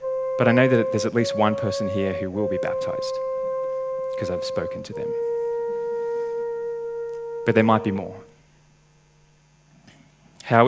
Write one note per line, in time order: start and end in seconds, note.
0.00 1.14 C5
1.14 2.29 C#5
2.33 4.91 C5
4.91 8.38 A#4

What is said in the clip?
But I know that there's at least one person here who will be baptized because I've spoken to them. But there might be more. How